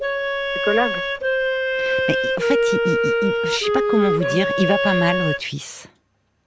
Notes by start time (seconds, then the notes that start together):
0.00 C#5
1.21 C5
2.39 A#4
3.61 G#4
4.19 C#5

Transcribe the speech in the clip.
psychologues Mais en fait, il, il, il- je sais pas comment vous dire. Il va pas mal, votre fils.